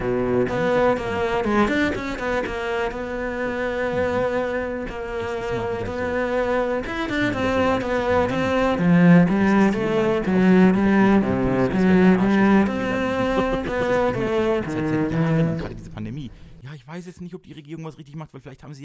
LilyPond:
\new Staff \with { instrumentName = "cello" } { \time 4/4 \tempo 4 = 123 b,4 b4 ais4 gis8 d'8 | cis'8 b8 ais4 b2~ | b2 ais2 | b2 e'8 d'8 c'4 |
b4 c'4 f4 g4 | a4 fis4 g4 c4 | fis4 g4 c'2 | b4 a4 dis4 e4 | }